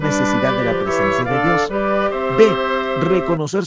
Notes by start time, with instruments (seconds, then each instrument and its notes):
0.00 bassoon G3, clarinet D4, oboe B4, flute D5
0.43 clarinet G4
0.64 bassoon F3
0.84 bassoon E3, oboe C#5, flute E5
1.24 bassoon D3, clarinet A4, oboe D5, flute F5
1.68 bassoon G3, clarinet G4, oboe B4, flute D5
2.10 bassoon C4, oboe C5, flute E5